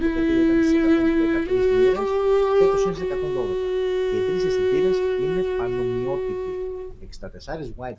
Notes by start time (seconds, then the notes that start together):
0.00 E4
1.46 F#4
1.95 G4
2.97 F#4